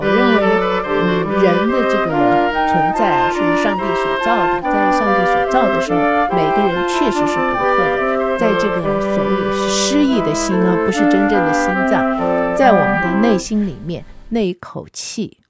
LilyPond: <<
  \new Staff \with { instrumentName = "flute" } { \time 4/4 \tempo 4 = 143 d''1 | dis''4 f''4 g''4 a''4 | ais''2 a''4 g''4 | f''4 e''4 f''4 g''4 |
a''2 g''8 f''8 e''4 | d''1 | e''4 c''4 f''2 | e''4 d''2 c''4 | }
  \new Staff \with { instrumentName = "oboe" } { \time 4/4 b'4 a'8 b'8 c''4 b'4 | c''4 ais'2 c''4 | d''4 c''2 d''4~ | d''4 c''4 d''4 c''4~ |
c''4 d''2~ d''8 c''8~ | c''4 b'2.~ | b'4 a'2 g'4~ | g'4 a'4 g'2 | }
  \new Staff \with { instrumentName = "clarinet" } { \time 4/4 g'4 a'4 g'8 fis'8 g'4~ | g'4 f'4 dis'4 f'4~ | f'4 g'4 f'4 d'4 | g'2 a'4 g'4 |
f'2 g'2 | a'4 g'2. | e'2 d'2 | c'2 b4 e'4 | }
  \new Staff \with { instrumentName = "bassoon" } { \time 4/4 g4 fis4 d4 g4 | c'4 d'4 dis'2 | d'4 e'4 f'4 b4~ | b4 c'4 d'4 e'4 |
f'8 e'8 d'8 c'8 b4 c'4 | f4 g2. | gis4 a4 d'4 b4 | c'4 f4 g4 c4 | }
>>